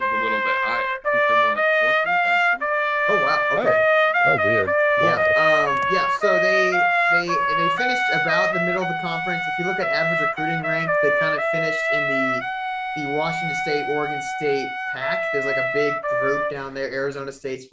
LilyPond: \new Staff \with { instrumentName = "trumpet" } { \time 4/4 \tempo 4 = 116 c''2 d''4 dis''4 | f''4 d''2 dis''4 | f''8 dis''8 d''4 dis''4 cis''4 | dis''4 f''4 cis''4 fis''4 |
dis''8 e''8 fis''2 e''4 | fis''8 e''8 d''4 e''2 | fis''1~ | fis''4 e''2 d''4 | }